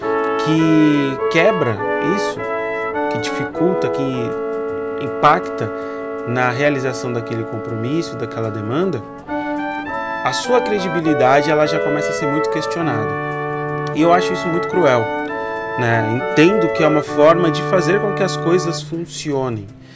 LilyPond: <<
  \new Staff \with { instrumentName = "trumpet" } { \time 4/4 \tempo 4 = 102 a'4 b'4 cis''4 d''4 | e''4 fis''4 e''2~ | e''1~ | e''2.~ e''8. fis''16~ |
fis''16 g''8 a''4 g''4 fis''4 e''16~ | e''4~ e''16 d''2~ d''8 e''16~ | e''4 fis''4 a''4 fis''4 | e''4 d''2. | }
  \new Staff \with { instrumentName = "horn" } { \time 4/4 e'2 a'4 gis'4 | a'2 gis'4 a'4~ | a'1~ | a'1~ |
a'4.~ a'16 b'8 cis''8 d''4~ d''16~ | d''8. cis''4 a'2~ a'16~ | a'2.~ a'8 d''8 | cis''4 a'2. | }
  \new Staff \with { instrumentName = "trombone" } { \time 4/4 cis'4 e'2 d'4 | e'4 d'8 cis'8 b4 cis'4~ | cis'1~ | cis'2.~ cis'8. d'16~ |
d'8. e'4 d'8 e'8 fis'8 d'8 b'16~ | b'8. a'4 fis'2 cis'16~ | cis'4 d'4 e'4 d'8 a'8~ | a'8 g'8 fis'2. | }
  \new Staff \with { instrumentName = "tuba" } { \time 4/4 a4 gis4 a4 b4 | cis'4 d'4 e'4 a4~ | a1~ | a2.~ a8. d'16~ |
d'8. cis'4 b4 a4 gis16~ | gis8. a4 d2 a16~ | a4 d'4 cis'4 d'8 fis8 | a4 d2. | }
>>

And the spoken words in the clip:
que quebra isso, que dificulta, que impacta na realização daquele compromisso, daquela demanda, a sua credibilidade ela já começa a ser muito questionada. E eu acho isso muito cruel. Né? Entendo que é uma forma de fazer com que as coisas funcionem,